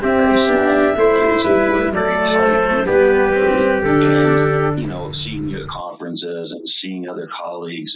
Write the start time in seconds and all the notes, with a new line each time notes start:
0.00 C4 G4 E5
0.46 B3 D4
0.95 A3 E4 C5
1.43 G3 B4
1.90 F#3 A3 A4 D5
2.38 C5
2.86 G3 B3 G4 B4
3.34 C4
3.82 D3 D4 A4